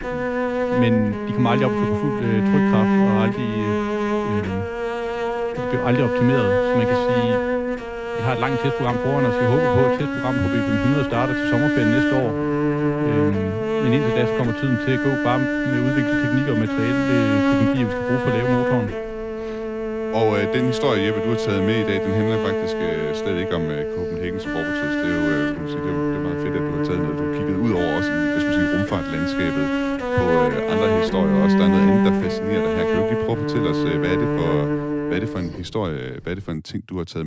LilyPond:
\new Staff \with { instrumentName = "cello" } { \time 4/4 \tempo 4 = 54 b4 gis4 g4 gis4 | ais4 b2 ais4 | b4 cis'4 d'4 d4 | a4 d'2 cis'4 |
b4 a2.~ | a2 d'4 d4~ | d4 d'4 cis'4 b8 a8 | g4 a4 d2 | }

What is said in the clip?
Mm men de kommer aldrig op og købe fuld øh, trykkraft, og aldrig, øh, og det bliver aldrig optimeret. Så man kan sige, vi har et langt testprogram foran os. Jeg håber på, at testprogrammet på BPM 100 starter til sommerferien næste år. Mm. Øhm, men indtil da, så kommer tiden til at gå bare med at udvikle de teknikker og materielle øh, teknologier, vi skal bruge for at lave motoren. Og øh, den historie, Jeppe, du har taget med i dag, den handler faktisk øh, slet ikke om øh, Copenhagen Suborbitals. Det er jo, øh, kan man sige, det er, det er meget fedt, at du har taget noget. Du har kigget ud over også i, hvad skal man sige, rumfartlandskabet på øh, andre historier også. Der er noget andet, der fascinerer dig her. Kan du lige prøve at fortælle os, øh, hvad er det for, hvad er det for en historie, hvad er det for en ting, du har taget